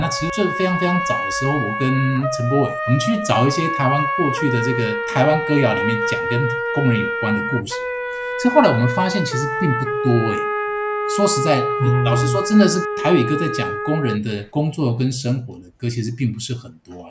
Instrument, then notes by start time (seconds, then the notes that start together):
trumpet
0.00 C#5
2.22 D#5
3.31 C#5
4.37 A#4
7.70 B4
9.31 A4
9.85 G#4